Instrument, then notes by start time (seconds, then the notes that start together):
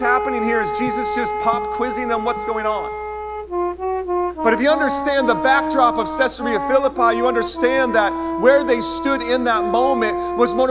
saxophone
0.00 G#4
3.46 F4
3.76 F#4
4.04 F4
4.33 D#4
4.62 C#4
5.16 D#4
6.34 C#4
6.92 F4
7.50 E4
9.50 F4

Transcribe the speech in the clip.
happening here is Jesus just pop quizzing them what's going on. But if you understand the backdrop of Caesarea Philippi, you understand that where they stood in that moment was one